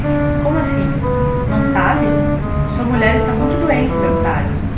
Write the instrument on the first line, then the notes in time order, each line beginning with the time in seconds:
bassoon
0.02 D4
0.49 C#4
1.01 B3
1.46 C#4
1.91 D4
2.39 G#3
2.92 A3
3.37 D3
3.87 E3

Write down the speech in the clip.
Como assim? Não sabe? Sua mulher está muito doente, meu caro.